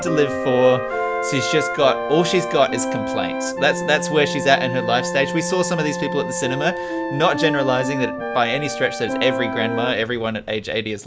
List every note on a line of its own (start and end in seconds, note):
0.00 0.46 C4
0.00 0.91 G4
0.00 1.76 C5
0.00 0.89 D#5
0.46 0.90 A#3
0.89 1.78 A3
0.89 2.67 F4
0.89 1.76 F5
1.76 2.67 A#3
1.76 2.66 D5
1.76 3.53 G5
2.67 3.55 C4
2.67 3.55 E4
2.67 7.29 C5
3.55 6.42 F3
3.55 9.06 F4
3.55 8.19 A5
6.43 6.87 F4
6.87 7.30 E4
7.29 7.74 D4
7.29 9.06 D5
7.74 8.17 C4
8.17 9.05 A#3
8.17 9.96 G5
9.06 9.94 C4
9.06 9.94 E4
9.06 9.51 C5
9.53 9.97 A#4